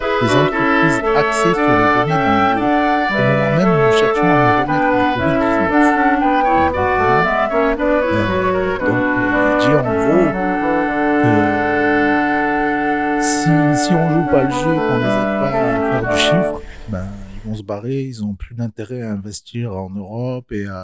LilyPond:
<<
  \new Staff \with { instrumentName = "flute" } { \time 4/4 \tempo 4 = 116 e''2. fis''4 | g''4 fis''4 e''2 | fis''4 g''8 fis''8 e''4 fis''4 | g''4 fis''4 e''4 d''8 cis''8~ |
cis''4 b'4 d''4 e''4 | fis''1~ | fis''1~ | fis''4 e''2 d''4 | }
  \new Staff \with { instrumentName = "oboe" } { \time 4/4 b'4 a'4 cis''4 d''4 | e''4 d''2 cis''4 | d''4 b'4. a'4. | b'8 cis''8 d''4. cis''8 b'4~ |
b'8 ais'8 fis'2 a'4~ | a'1~ | a'1 | b'2 a'8 g'8 fis'4 | }
  \new Staff \with { instrumentName = "clarinet" } { \time 4/4 gis'8 fis'8 e'4 a'2~ | a'2 b'4 a'4~ | a'4 d'4 e'4 d'4~ | d'8 e'8 fis'4 b8 cis'8 d'8 e'8 |
fis'4 d'2 cis'4 | d'1~ | d'1~ | d'2 cis'4 a4 | }
  \new Staff \with { instrumentName = "bassoon" } { \time 4/4 e'8 d'8 cis'4 a4 d'4 | cis'4 d'4 g4 a4 | d'4 b4 cis'4 d'8 cis'8 | b4. a8 gis8 ais8 b4 |
fis4 b,4 b4 a8 g8 | fis8 e8 d2.~ | d2 d'4. cis'8 | b8 a8 g4 a4 d4 | }
>>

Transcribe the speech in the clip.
des entreprises axées sur les données dans l'UE, au moment même où nous cherchons à nous remettre du Covid-19. Donc voilà. Donc il dit en gros que si, si on joue pas le jeu, qu'on les aide pas à faire du chiffre, ben ils vont se barrer, ils ont plus d'intérêt à investir en Europe et